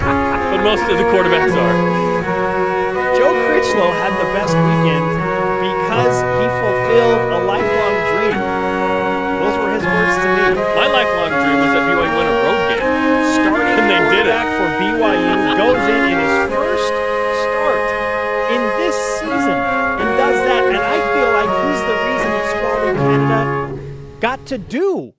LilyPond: <<
  \new Staff \with { instrumentName = "trumpet" } { \time 4/4 \tempo 4 = 81 cis''1 | dis''2 cis''2 | dis''2~ dis''16 e''4 fis''8.~ | fis''4~ fis''16 gis''4 dis''4 f''8.~ |
f''16 g''4 gis''4 f''4 fis''8.~ | fis''16 gis''4 f''4 dis''4.~ dis''16~ | dis''2 f''4 fis''4 | f''4 dis''2 cis''4 | }
  \new Staff \with { instrumentName = "saxophone" } { \time 4/4 gis'4 ais'4 b'4 ais'4 | b'2. ais'4 | b'2.~ b'16 ais'8.~ | ais'4~ ais'16 cis''4 c''4 cis''8.~ |
cis''4~ cis''16 c''4 ais'4.~ ais'16~ | ais'16 gis'4. ais'8 c''4.~ c''16~ | c''2 cis''4. c''8 | cis''2~ cis''8 c''8 gis'4 | }
  \new Staff \with { instrumentName = "cello" } { \time 4/4 f'4. fis'8 gis'4 fis'4~ | fis'4 gis'2 fis'4~ | fis'2~ fis'16 gis'4 cis'8.~ | cis'4~ cis'16 f'8 fis'8 gis'4.~ gis'16~ |
gis'16 ais'4 dis'4 f'4 dis'8.~ | dis'4~ dis'16 f'8 g'8 gis'4.~ gis'16~ | gis'2. fis'4 | gis'4 ais'4 gis'8. fis'16 f'4 | }
  \new Staff \with { instrumentName = "double bass" } { \time 4/4 cis'8 c'8 ais4 f4 fis4 | b8 ais8 gis8 fis8 e4 fis4 | b,4~ b,16 ais4 gis4 fis8.~ | fis4~ fis16 f8 fis8 gis4 cis'8.~ |
cis'16 ais4 c'4 d'4 dis'8.~ | dis'16 c'4 cis'4 gis4.~ gis16~ | gis2 cis'8 c'8 ais4 | gis4 fis4 gis4 cis4 | }
>>